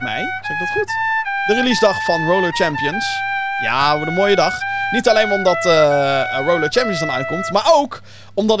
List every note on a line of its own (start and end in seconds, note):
0.00 0.42 F#5
0.43 0.85 G#5
0.87 1.24 A5
1.24 1.66 G5
1.69 2.51 A5
2.51 2.72 A#5
2.73 2.92 A5
2.92 3.76 G5
3.76 4.60 F#5
4.60 5.02 G5
5.04 5.45 F#5
5.45 5.87 E5
5.90 6.73 F#5
6.74 7.58 E5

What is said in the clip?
mei, zeg ik dat goed? De release dag van Roller Champions. Ja, wordt een mooie dag. Niet alleen omdat uh, Roller Champions dan uitkomt, maar ook omdat